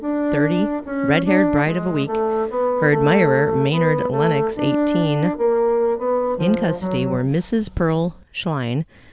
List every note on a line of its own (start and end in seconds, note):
0.00 0.82 D4
0.85 1.25 C#4
1.25 1.65 D4
1.65 2.06 G#3
2.06 2.47 A3
2.50 2.90 B3
2.90 3.70 A3
3.70 4.10 B3
4.10 4.51 A3
4.56 5.37 D4
5.37 5.98 A#3
5.98 6.37 B3
6.37 6.78 F3
6.80 7.21 F#3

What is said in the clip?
30, red haired bride of a week, her admirer, Maynard Lennox, 18. In custody were Mrs. Pearl Shine,